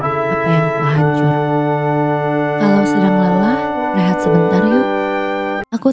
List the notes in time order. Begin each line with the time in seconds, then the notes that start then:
0.00 C#3 E4 A4 E5
0.94 D3 D4 F#5
2.80 D4
3.30 C#4
3.74 B3 B4
4.23 A3
4.69 G3 G5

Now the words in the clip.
apa yang telah hancur. Kalau sedang lelah, rehat sebentar yuk. Aku